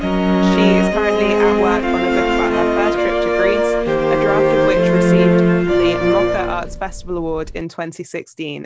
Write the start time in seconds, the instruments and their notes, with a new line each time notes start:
0.00 cello F#3, viola C#4, violin A#4 D#5
0.91 cello G#3, viola C4, violin G#4
1.80 cello A3, violin F4 F5
2.51 violin D#5
2.95 viola A#3, cello A#3, violin D5
3.84 cello D#3, violin G4 C5
4.75 cello F3, viola A3, violin F4
5.66 cello A#2, viola F3, violin D5